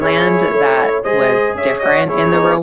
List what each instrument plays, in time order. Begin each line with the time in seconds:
0.00 tuba C#4, trombone E4, horn G#4, trumpet C#5
0.51 tuba A3, horn C#5
1.03 tuba G#3, trombone G#4, horn C5, trumpet D#5
1.54 tuba C#4, horn C#5, trumpet E5
1.78 trombone F#4, trumpet D#5
2.06 trombone E4, horn G#4, trumpet C#5
2.31 tuba B3, trombone D#4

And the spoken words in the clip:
land that was different in the real